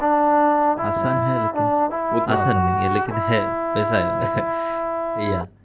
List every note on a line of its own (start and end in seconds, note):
0.00 0.77 D4
0.77 1.54 E4
1.54 1.89 D4
1.89 2.28 E4
2.31 3.09 F#4
3.10 5.44 E4